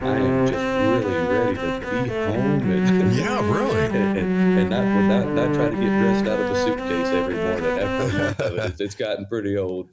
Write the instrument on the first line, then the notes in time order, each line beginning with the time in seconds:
cello
0.00 C3
0.53 C4
1.02 B3
1.55 C4
1.83 B3
2.08 A3
2.35 G3
2.64 F#3
3.15 G#3
3.67 A3
3.90 G3
4.20 F#3
4.72 G3
5.22 D3
5.73 G3
6.26 B3
6.78 C4
7.32 A3
7.59 B3
7.81 C4
8.11 D4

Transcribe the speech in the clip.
I, am just really ready to be home and yeah, really, and, and, not not not try to get dressed out of a suitcase every morning. After a month of it, it's, gotten pretty old.